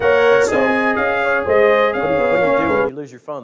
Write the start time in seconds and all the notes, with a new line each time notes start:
0.00 A#3 A#4 C#5 F#5
0.47 C4 G#4 D#5 G#5
0.95 C#4 F5
1.23 C#5
1.45 G#3 C5 D#5
1.93 C#4 C#5 F5
2.17 B3
2.39 A#3 C#4
2.66 G#3 B4